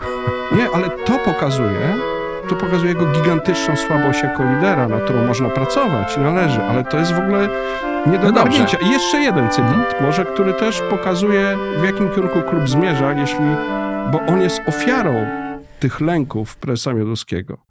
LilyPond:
<<
  \new Staff \with { instrumentName = "flute" } { \time 4/4 \tempo 4 = 123 dis''4. e''8 fis''4 e''8 dis''8 | cis''2 d''4 e''4 | fis''4 g''4 d''4 e''4 | f''2 e''2 |
f''4 g''4 a''4 g''4 | f''4 e''4 d''2~ | d''4 e''4 fis''2 | e''2 fis''2 | }
  \new Staff \with { instrumentName = "oboe" } { \time 4/4 b'2 cis''4 b'4~ | b'4 ais'4 b'4 a'4~ | a'4 g'8 a'8 b'4 c''4~ | c''4 b'4 g'4 c''4~ |
c''8 b'8 c''2 d''4~ | d''4 c''2 b'4~ | b'4 c''8 b'8 a'4 b'4~ | b'4 a'2. | }
  \new Staff \with { instrumentName = "clarinet" } { \time 4/4 fis'2. gis'4~ | gis'4 fis'2 e'4 | d'2 g'2 | a'4 d'4 c'4 g'4 |
f'4 g'4 f'4 d'4 | g'2 a'4 g'4~ | g'2 fis'8 e'8 d'4~ | d'4 cis'4 d'4 cis'4 | }
  \new Staff \with { instrumentName = "bassoon" } { \time 4/4 b,4 b4 ais4 gis8 fis8 | e4 fis4 b4 cis'4 | d'4 b4 g4 c'8 b8 | a4 g4 c'2 |
d'4 e'4 f'4 b4~ | b4 c'4 f4 g4~ | g4 c'4 d'8 cis'8 b8 a8 | g4 a4 d2 | }
>>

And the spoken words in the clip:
Ale, nie, ale to pokazuje, to pokazuje jego gigantyczną słabość jako lidera, na którą można pracować i należy, ale to jest w ogóle nie do no ogarnięcia. I jeszcze jeden cytat, mhm. może, który też pokazuje, w jakim kierunku klub zmierza, jeśli, bo on jest ofiarą tych lęków prezesa Mioduskiego.